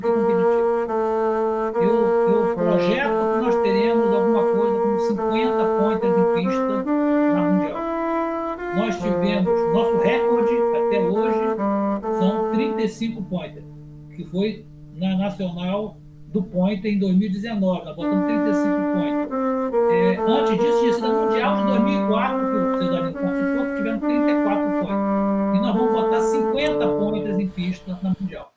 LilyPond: \new Staff \with { instrumentName = "bassoon" } { \time 4/4 \tempo 4 = 70 ais4 a4 ais4 f8 a8 | ais2 a4 ais8 c'8 | d'4 e'4 f'8 f8 ais4~ | ais4 a8 g8 a4 d4~ |
d1~ | d4 d'4. c'8 ais8 a8 | ais8 a8 g4 c'4 cis'4 | d'4 g4 a4 d4 | }